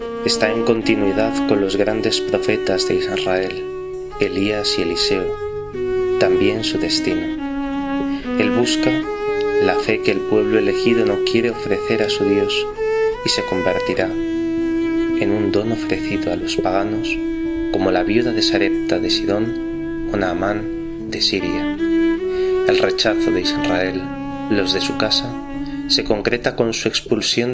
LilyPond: \new Staff \with { instrumentName = "viola" } { \time 4/4 \tempo 4 = 73 ais4 cis'4 fis'2~ | fis'4 gis'2 fis'4 | dis'4 cis'4 b8 dis'8 gis'4 | fis'2 gis'4. a'8 |
b'4 e'2 dis'4 | e'1~ | e'2 d'8 e'8 fis'4 | e'8 d'8 cis'2. | }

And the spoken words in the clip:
está en continuidad con los grandes profetas de Israel, Elías y Eliseo. También su destino él busca la fe que el pueblo elegido no quiere ofrecer a su Dios y se convertirá en un don ofrecido a los paganos como la viuda de Sarepta de Sidón o Naamán de Siria. El rechazo de Israel, los de su casa, se concreta con su expulsión